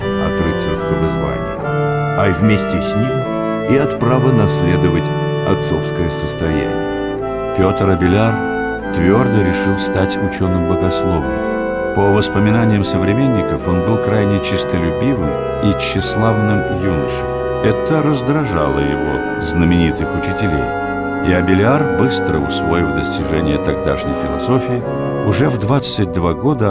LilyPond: <<
  \new Staff \with { instrumentName = "clarinet" } { \time 4/4 \tempo 4 = 75 d''4 e''4 f''4 e''4~ | e''4 d''2.~ | d''4 e''4 fis''4 g''4~ | g''4 e''4 fis''2 |
e''4 dis''2 e''4 | fis''4 dis''2 fis''4~ | fis''4 f''2 fis''4 | f''4 dis''2 cis''4 | }
  \new Staff \with { instrumentName = "horn" } { \time 4/4 b'4. cis''8 d''2 | cis''4 a'2. | g'2 a'4 b'4~ | b'4 g'4 c''4 b'4 |
g'8 a'8 b'2. | cis''4 b'2 gis'4~ | gis'2. ais'4 | f'4 ais'4 gis'8 fis'8 f'4 | }
  \new Staff \with { instrumentName = "clarinet" } { \time 4/4 g'2 a'4 ais'8 g'8 | e'8 a'16 g'16 fis'2. | d'4 c'2 d'4~ | d'4 e'2 dis'4 |
e'4 fis'2 gis'4 | fis'2. dis'4~ | dis'4 cis'2.~ | cis'2 c'4 gis4 | }
  \new Staff \with { instrumentName = "double bass" } { \time 4/4 g8 f8 e4 d4 g4 | a4 d2. | b4 c'4 a4 g4~ | g4 c'8 b8 a4 b8 c'8~ |
c'4 b2 ais8 gis8 | ais4 b2 c'4~ | c'4 cis'2 ais4 | gis4 fis4 gis4 cis4 | }
>>